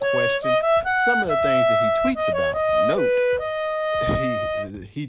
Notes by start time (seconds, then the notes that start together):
0.00 C#5
0.42 D#5
0.61 E5
0.83 F#5
1.28 E5
2.14 D#5
2.33 C#5
2.53 D#5
2.96 B4
3.38 D#5